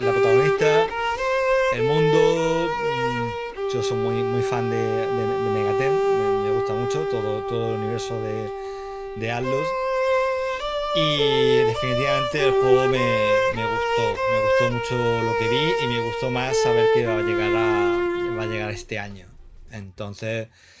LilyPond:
\new Staff \with { instrumentName = "violin" } { \time 4/4 \tempo 4 = 102 g'4 a'8 ais'8 c''4 a'4 | ais'2 g'2~ | g'1~ | g'1 |
c''2 d''4 a'4 | d''4 g'4 c''4 ais'4 | c''4 ais'2. | a'4 f'2. | }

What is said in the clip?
la, protagonista, el mundo. Yo soy muy, muy fan de, de, Megaten, me, gusta mucho todo, todo el universo de, de Atlus. Y definitivamente el juego me, gustó, me gustó mucho lo que vi y me gustó más saber que va a llegar a, va a llegar este año. Entonces,